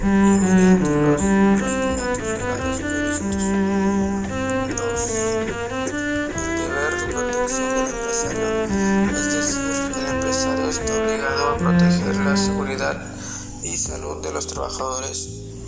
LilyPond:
\new Staff \with { instrumentName = "cello" } { \time 4/4 \tempo 4 = 150 g4 fis4 d4 g4 | c'4 b8 a8 b8 c'8 d'4 | g2~ g8. c'4 ais16~ | ais8. a4 ais8 c'8 d'4 e'16~ |
e'8. f'4 b4 c'4 ais16~ | ais8. a4 g4 d'4 cis'16~ | cis'8. c'2 ais16 a4 | ais4 f4 g2 | }